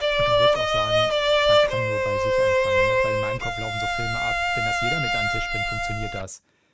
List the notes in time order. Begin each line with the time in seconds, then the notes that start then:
0.00 D5
0.55 D#5
1.10 D5
1.69 C5
3.40 F5